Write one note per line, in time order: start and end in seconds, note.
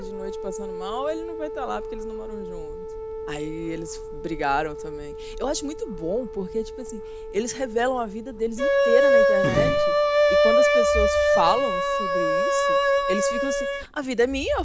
0.00 8.57 A4
8.58 9.53 C#5
9.53 11.44 D5
11.44 13.82 C#5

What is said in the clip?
de noite passando mal, ele não vai estar lá porque eles não moram juntos. Aí eles brigaram também. Eu acho muito bom, porque, tipo assim, eles revelam a vida deles inteira na internet. e quando as pessoas falam sobre isso, eles ficam assim, a vida é minha, eu